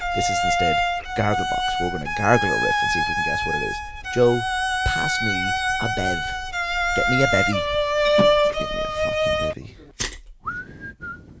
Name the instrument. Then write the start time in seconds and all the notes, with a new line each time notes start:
violin
0.00 F5
1.04 F#5
2.04 G#5
4.03 F#5
6.52 F5
7.52 D5
8.53 D#5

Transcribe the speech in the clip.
This is instead gargle box. We're going to gargle a riff and see if we can guess what it is. Joe, pass me a bev. Get me a bevy. Get me a fucking bevy.